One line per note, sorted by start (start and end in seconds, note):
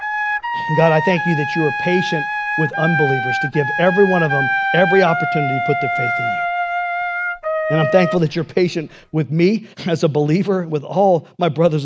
0.00 0.39 G#5
0.42 1.15 A#5
1.15 2.71 G#5
2.72 3.50 G5
3.52 4.28 G#5
4.28 5.06 G5
5.06 7.40 F5
7.43 8.21 D#5